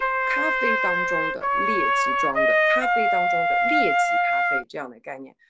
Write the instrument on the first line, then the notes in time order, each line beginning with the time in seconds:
trumpet
0.00 C5
1.41 C#5
2.34 D#5
2.81 F5